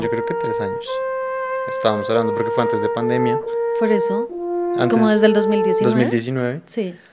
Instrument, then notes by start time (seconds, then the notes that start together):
horn
0.00 A#4
0.86 C5
2.14 A#4
2.98 A4
3.42 A#4
4.29 F4
5.11 A4